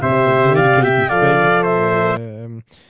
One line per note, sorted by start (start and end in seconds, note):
0.00 1.10 C3
0.00 1.09 G4
0.00 0.55 C5
0.00 0.56 E5
0.55 0.82 D5
0.55 0.82 F5
0.82 1.08 E5
0.82 1.09 G5
1.08 2.17 F3
1.08 2.17 A4
1.08 1.62 D5
1.08 1.63 F5
1.62 2.17 C5
1.62 2.17 E5